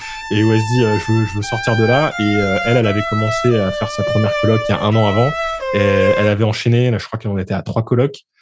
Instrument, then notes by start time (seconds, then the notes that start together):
violin
0.00 A5
1.41 G5
2.11 F5
2.83 E5
3.50 D5
4.91 E5
5.59 C5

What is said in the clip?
et, où elle se dit je veux je veux sortir de là. Et elle, elle avait commencé à faire sa première coloc il y a un an avant, et elle avait enchaîné, là, je crois qu'elle en était à trois colocs.